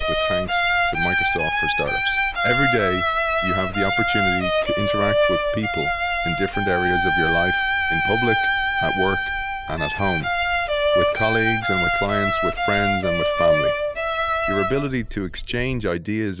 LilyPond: \new Staff \with { instrumentName = "violin" } { \time 4/4 \tempo 4 = 129 dis''4 f''4 g''4 gis''4 | g''4 f''4 e''2 | f''4. dis''8 d''2 | f''2 g''2~ |
g''1~ | g''4 a''8 g''8 f''4 d''4 | g''4 f''4 e''4 f''4 | d''2 e''2 | }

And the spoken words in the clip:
with thanks to Microsoft for Startups. Every day, you have the opportunity to interact with people in different areas of your life, in public, at work, and at home, with colleagues and with clients, with friends and with family. Your ability to exchange ideas